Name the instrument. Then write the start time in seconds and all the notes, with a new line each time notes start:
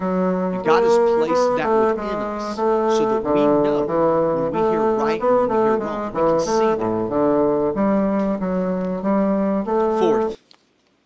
bassoon
0.00 F#3
0.63 A#3
1.26 B3
1.62 A3
1.96 G#3
2.55 A3
3.23 D3
3.87 E3
4.52 A3
5.19 B3
5.48 A3
5.78 G#3
6.13 E3
6.45 A3
6.77 A2
7.09 D3
7.74 G3
8.39 F#3
9.02 G3
9.65 A3